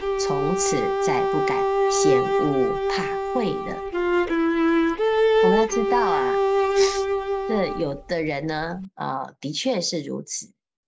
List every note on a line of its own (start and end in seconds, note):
0.00 3.91 G4
3.91 4.27 F4
4.28 4.97 E4
4.97 5.69 A4
5.69 7.83 G4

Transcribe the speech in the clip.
从此再不敢嫌污怕秽的。我们要知道啊，这有的人呢，啊，的确是如此，